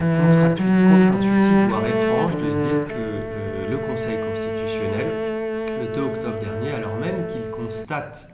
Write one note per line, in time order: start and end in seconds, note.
0.00 0.56 E3
0.58 1.13 F#3
1.13 1.70 G3
1.70 2.28 A3
2.30 2.87 D3
2.88 7.85 A3